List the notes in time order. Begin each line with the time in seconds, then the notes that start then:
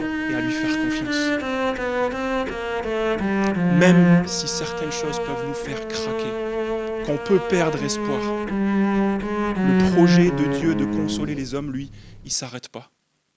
0.00 D#4
1.05 D4
1.40 C4
1.76 B3
2.11 C4
2.49 A#3
2.83 A3
3.19 G3
3.55 F3
4.24 A#3
5.68 A3
7.07 A#3
7.77 G#3
8.49 G3
9.21 G#3
9.56 F#3
9.91 F3
10.25 C#3
10.62 G#2